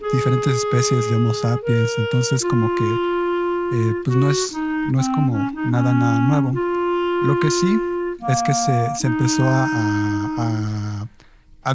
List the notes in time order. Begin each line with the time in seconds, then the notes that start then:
0.00 G#4
1.62 A#4
2.40 F4
4.06 F#4
4.50 D#4
4.93 C4
5.29 C#4
5.53 D#4
5.70 C#4
6.52 F4
8.18 A#3
9.00 D#4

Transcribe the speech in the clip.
diferentes especies de Homo sapiens. Entonces, como que, eh, pues no es, no es como nada, nada nuevo. Lo que sí es que se, se empezó a, a, a,